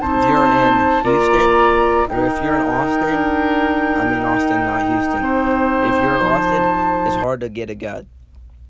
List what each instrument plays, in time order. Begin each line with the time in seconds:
0.00 bassoon C4, clarinet D#4, oboe C5, flute A5
1.03 bassoon A#3, clarinet F4, oboe D5, flute A#5
2.05 bassoon D#4, clarinet D#4, flute G5
2.11 oboe A#4
3.09 bassoon D4
4.16 bassoon D#4
5.20 bassoon C4, oboe C5
6.20 bassoon F3, flute A5